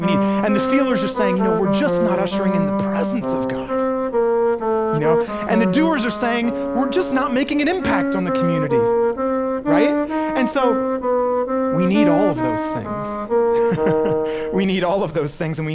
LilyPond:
\new Staff \with { instrumentName = "bassoon" } { \time 4/4 \tempo 4 = 131 g4 c'4. b8 a8 g8 | f4 g2 c4 | c'4 ais4 a4 ais8 gis8 | fis4 gis4 cis2~ |
cis4 cis'4 c'4 ais4 | c'4 d'4 dis'4 c'4 | b4 c'4 d'4 dis'4 | gis4 ais4 dis2 | }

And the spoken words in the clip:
we need. And the feelers are saying, you know, we're just not ushering in the presence of God. You know? And the doers are saying, we're just not making an impact on the community. Right? And so we need all of those things. we need all of those things, and we